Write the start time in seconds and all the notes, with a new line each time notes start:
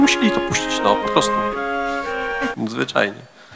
0.00 C#4 F4 G#4 C#5
0.51 C4 D#4 D#5
0.77 A#4
1.00 G#3 G#4 C5
1.51 C#4 C#5 F5
2.02 C4 A#4 G5
2.31 A#3